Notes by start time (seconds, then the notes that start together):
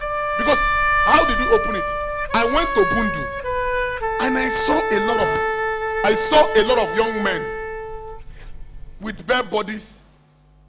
0.00 D5
2.28 C#5
3.44 B4
4.01 A4